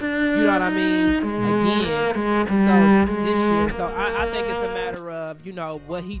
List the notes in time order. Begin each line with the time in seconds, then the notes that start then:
0.00 D4
0.62 D#4
1.22 G#3
1.83 A#3
2.14 G#3
2.49 G3
3.07 G#3
3.69 A#3